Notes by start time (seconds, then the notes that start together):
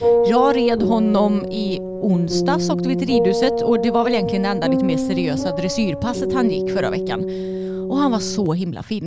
0.00 A#3
0.79 F#3
2.29 F3
3.09 A#3
4.63 C4
5.38 C#4
6.13 F#3